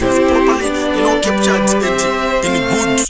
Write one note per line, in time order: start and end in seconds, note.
0.00 0.59 C4
0.00 0.61 E4
0.00 0.90 G4
0.00 0.61 C5
0.59 1.21 B3
0.59 1.23 D4
0.59 1.82 D5
0.93 1.23 A4
1.23 1.82 G3
1.23 2.45 G4
1.23 1.82 B4
1.82 2.43 C4
1.82 3.05 C5
1.82 2.42 E5
2.42 3.05 A3
2.42 3.05 C4
2.42 3.03 F5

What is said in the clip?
things properly, you know, captured and in good